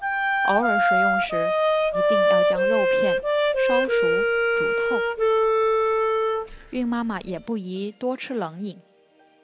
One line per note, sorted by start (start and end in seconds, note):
0.00 0.61 G5
0.61 1.26 F5
1.29 1.92 D#5
1.92 2.55 D5
2.55 3.19 C5
3.22 3.54 D5
3.54 3.86 C5
3.88 5.17 A#4
5.17 6.46 A4